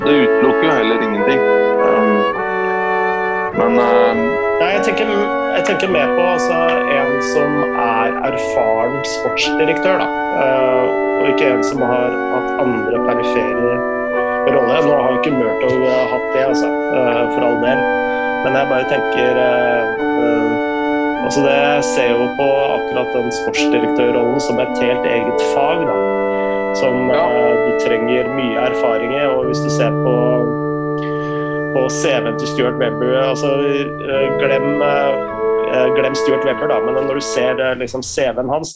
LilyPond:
<<
  \new Staff \with { instrumentName = "trumpet" } { \time 4/4 \tempo 4 = 51 a'4 b'8 cis''8 d''4 e''4 | fis''4 d''2 e''4 | fis''4 e''4 fis''4 d''4~ | d''4 e''4 fis''4 g''4~ |
g''4 fis''4 g''2 | fis''2 e''2~ | e''4 d''2.~ | d''4 e''4 cis''2 | }
  \new Staff \with { instrumentName = "horn" } { \time 4/4 e'2 a'4 b'8 gis'8 | cis''4 b'2 a'4~ | a'4 g'4 fis'2 | b'4 a'2 b'4 |
a'2 b'4 a'4~ | a'4 b'2 a'4~ | a'1~ | a'4 b'4 a'2 | }
  \new Staff \with { instrumentName = "trombone" } { \time 4/4 cis'4 b4 fis'4 b8 e'8 | cis'4 fis'4 g'4 e'4 | d'2 cis'4 d'8 e'8 | fis'4 e'4 d'2 |
e'4 d'2 e'4 | d'1 | cis'4 fis'2.~ | fis'4 e'2. | }
  \new Staff \with { instrumentName = "tuba" } { \time 4/4 a4 gis4 fis4 gis8 cis'8 | ais4 b2 cis'4 | d'2 ais4 b4~ | b4 cis'4 d'4 b4 |
cis'4 d'4 b4 cis'4 | d'8 cis'8 b8 a8 g4 a4~ | a4 d2.~ | d4 gis4 a2 | }
>>